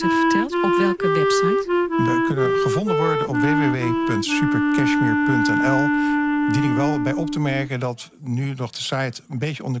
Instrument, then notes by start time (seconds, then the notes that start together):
clarinet
0.00 E4
0.49 F4
0.98 G4
1.65 F4
1.88 E4
2.34 G4
2.84 A4
3.29 D4
3.77 E4
4.25 D4